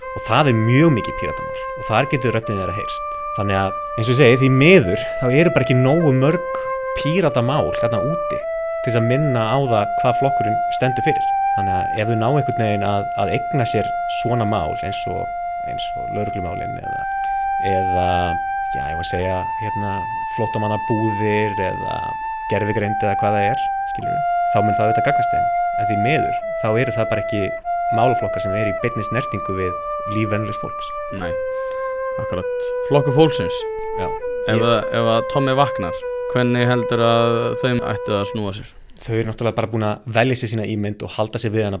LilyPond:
\new Staff \with { instrumentName = "flute" } { \time 4/4 \tempo 4 = 50 c''2 d''2 | e''4 c''4 d''4 e''4 | f''4 g''4 f''2~ | f''2 g''2 |
a''2. g''4 | f''2 e''4 f''8 e''8 | d''2 c''4 b'4 | a'8 b'8 c''4 b'2 | }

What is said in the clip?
og það er mjög mikið píratamál og þar getur röddin þeirra heyrst þannig að eins og ég segi því miður þá eru bara ekki nógu mörg píratamál þarna úti til að minna á það hvað flokkurinn stendur fyrir þannig að ef þau ná einhvern veginn að, að eigna sér svona mál eins og, eins og lauruglumálin eða, eða já, ég var að segja hérna, flótamannabúðir eða gerfigreind eða hvað það er skilur þá mun það auðvitað gagnast þeim. En því miður, þá eru það bara ekki málaflokkar sem eru í beinni snertingu við lífvennulegs fólks. Nei, akkurat. Flokku fólksins. Já, Ef, ég, að, ef að Tommy vaknar Hvernig heldur að þau ættu að snúa sér? Þau eru náttúrulega bara búin að velja sér sína ímynd og halda sér við hana